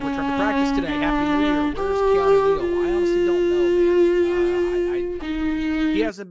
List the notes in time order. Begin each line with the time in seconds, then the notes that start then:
0.00 C#4
0.87 D4
1.76 G4
2.59 F4
5.21 D#4